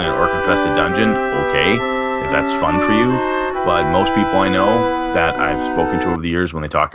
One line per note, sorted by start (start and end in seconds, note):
0.00 0.43 E4
0.00 2.65 G4
0.00 0.89 B4
0.00 1.76 G5
0.43 0.87 D4
0.90 1.31 C4
0.90 2.66 E5
1.31 1.75 B3
1.77 2.22 C4
1.77 3.53 A5
2.23 2.65 C#4
2.65 3.09 D4
2.65 3.96 F#4
2.65 3.08 D5
3.08 3.52 D#4
3.08 3.52 C5
3.52 4.41 E4
3.52 5.75 B4
3.52 4.42 G5
3.96 5.28 E4
4.43 5.31 B3
4.43 6.16 F#5
5.31 6.16 B2
5.31 6.16 D#4
5.76 6.16 A4